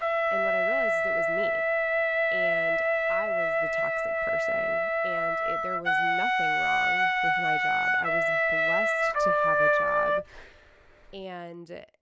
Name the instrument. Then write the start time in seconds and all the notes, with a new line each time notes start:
trumpet
0.00 E5
5.84 F#5
8.04 E5
9.14 D5